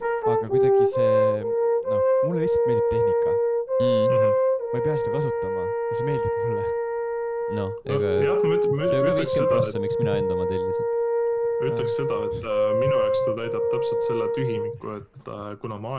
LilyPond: \new Staff \with { instrumentName = "horn" } { \time 4/4 \tempo 4 = 130 ais'8 a'8 g'4 c''4 ais'4 | c''4 ais'2. | c''2 ais'2~ | ais'1~ |
ais'4 gis'2 cis''4 | c''4 ais'2.~ | ais'2. c''4~ | c''4 ais'2. | }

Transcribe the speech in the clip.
aga kuidagi see, noh, mulle lihtsalt meeldib tehnika mm. -hmm. ma ei pea seda kasutama, aga see meeldib mulle. noh, ega no, see on ka viiskümmend prossa, miks mina enda oma tellisin ütleks seda, et äh, minu jaoks ta täidab täpselt selle tühimiku, et äh, kuna ma